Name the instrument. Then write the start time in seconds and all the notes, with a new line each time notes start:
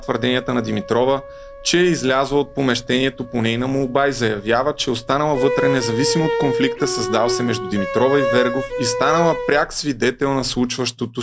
violin
0.00 C#5
5.34 B4
5.78 A#4
6.78 F#4
7.74 C#5
8.69 B4